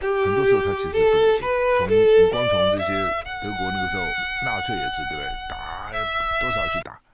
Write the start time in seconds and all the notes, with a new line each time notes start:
0.01 G4
0.93 A4
1.41 B4
1.88 A4
2.32 D5
2.78 E5
3.25 F#5
5.92 E5